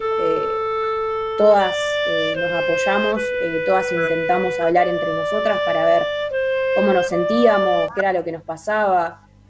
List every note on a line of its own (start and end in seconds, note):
0.00 1.57 A4
1.57 2.35 D5
2.35 3.14 C5
3.15 4.73 B4
4.75 6.31 D5
6.31 7.09 C5
7.10 7.88 D5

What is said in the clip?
Eh, todas eh, nos apoyamos, eh, todas intentamos hablar entre nosotras para ver cómo nos sentíamos, qué era lo que nos pasaba,